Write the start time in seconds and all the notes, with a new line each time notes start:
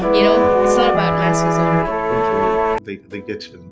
0.00 G#3 B3 E4 D5
0.50 F#4
0.93 E3 E4 G#4
1.85 A3 A4 C#5